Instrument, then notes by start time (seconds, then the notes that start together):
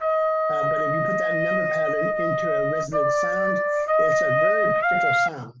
trumpet
0.00 D#5
2.92 D5
3.87 D#5
4.82 F5